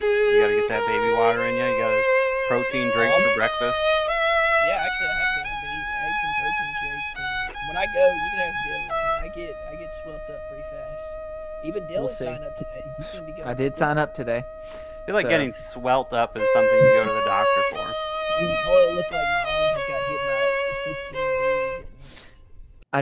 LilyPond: \new Staff \with { instrumentName = "violin" } { \time 4/4 \tempo 4 = 88 gis'4 ais'4 c''2 | cis''4 dis''4 e''4 fis''4 | gis''2~ gis''8 fis''8 gis''4~ | gis''4 e''8 dis''2~ dis''8~ |
dis''1~ | dis''1 | c''4 cis''4 dis''2 | f''8 dis''8 cis''2 c''4 | }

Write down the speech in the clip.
You got to get that baby water in you. You got to protein drinks for breakfast. Yeah, actually, I have been. I've been eating eggs and protein shakes, and when I go, you can ask Dylan. I mean, I get I get swelled up pretty fast. Even Dylan We'll see. signed up today. He's gonna be going. I did sign up today. I feel like So- getting swelled up is something you go to the doctor for. I want to look like my arms just got hit by 15 bees at once. I